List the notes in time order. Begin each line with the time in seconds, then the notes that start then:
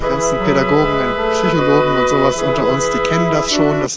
0.00 E3 G#4 B4 E5
0.38 F#3
0.79 G#3
1.16 A3
1.55 B3 F#4 D#5
2.31 E3 G#4 E5
3.12 E4
3.50 D4 F#4